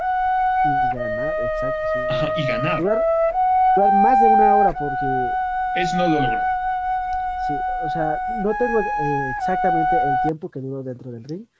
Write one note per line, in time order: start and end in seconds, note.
0.00 0.94 F#5
0.95 2.82 D#5
2.84 3.31 E5
3.32 3.78 F#5
3.78 4.71 G5
4.73 8.45 F#5
8.45 9.39 G#5
9.39 10.29 F#5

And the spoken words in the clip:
Y ganar, exacto, sí. Ajá, y ganar. Durar, más de una hora porque... Eso no lo logró. Sí, o sea, no tengo eh, exactamente el tiempo que duró dentro del ring.